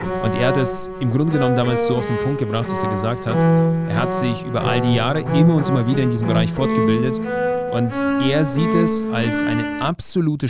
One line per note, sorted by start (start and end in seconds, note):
0.02 1.31 F#3
1.31 1.64 B3
1.65 1.98 A#3
1.98 2.64 G#3
2.64 3.30 F#3
3.32 3.96 E3
3.96 4.62 F#3
4.62 5.27 B2
5.27 5.60 E3
5.62 5.92 F#3
5.92 6.23 G#3
6.23 6.56 E3
6.60 7.24 A3
7.24 7.89 B3
7.89 8.55 C#4
8.56 9.22 A3
9.23 9.89 D4